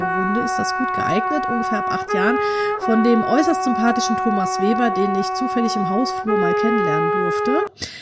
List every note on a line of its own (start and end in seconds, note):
0.00 2.08 F#4
2.08 2.77 G#4
2.80 6.27 F#4
6.27 7.66 G#4